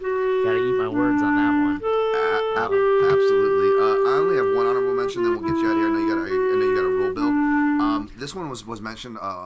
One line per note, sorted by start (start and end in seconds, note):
0.00 0.89 F#4
0.89 1.79 D4
1.80 2.68 A4
2.68 5.14 G4
5.14 5.36 F4
5.39 6.26 E4
6.26 7.14 F#4
7.14 8.04 D4